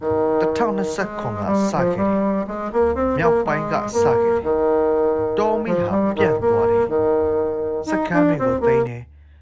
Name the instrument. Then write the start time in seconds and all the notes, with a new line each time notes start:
bassoon
0.00 D#3
0.97 G#3
1.46 G3
1.75 F3
1.96 G3
2.47 G#3
2.72 A#3
2.94 C4
3.21 A#3
3.44 G#3
3.92 A#3
4.43 D#3
5.66 F3
5.89 G3
6.15 D#3
6.40 A#3
6.88 D#3
7.85 D#4
8.12 D4
8.39 C4
8.60 A#3